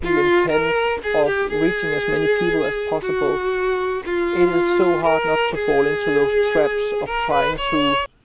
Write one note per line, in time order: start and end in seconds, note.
0.03 0.48 F4
0.48 0.98 A#4
1.03 1.26 G#4
1.26 1.49 G4
1.49 3.00 G#4
3.02 4.02 F#4
4.05 5.03 F4
5.03 5.53 A#4
5.54 7.05 G#4
7.06 7.30 A#4
7.30 7.55 B4
7.57 8.06 C#5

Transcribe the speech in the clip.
the intent of reaching as many people as possible, it is so hard not to fall into those traps of trying to,